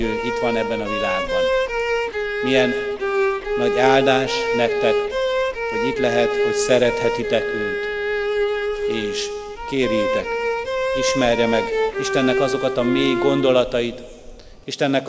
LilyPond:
\new Staff \with { instrumentName = "violin" } { \time 4/4 \tempo 4 = 141 ais'2 cis''4 c''4 | ais'4 gis'2 g'4 | gis'2 ais'4 gis'4 | c''4 ais'4 gis'2 |
ais'4 gis'2.~ | gis'2~ gis'8 ais'8 c''4 | ais'4 c''4. ais'4 a'8 | g'2 f'2 | }